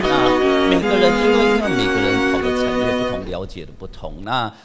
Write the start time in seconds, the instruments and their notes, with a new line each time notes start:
0.00 cello B3, viola D#4, violin F#4 D#5
0.40 cello A#3, viola C#4
0.80 cello G#3, viola B3, violin G#4 F5
1.59 cello A#3, viola C#4, violin F#4 F#5
2.41 viola B3, cello B3, violin D#5